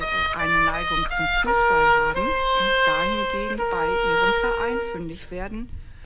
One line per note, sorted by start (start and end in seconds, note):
0.00 0.36 D#5
0.38 0.73 D5
0.73 1.08 D#5
1.09 1.45 F5
1.45 2.14 A#4
2.14 3.57 C5
3.58 5.01 A#4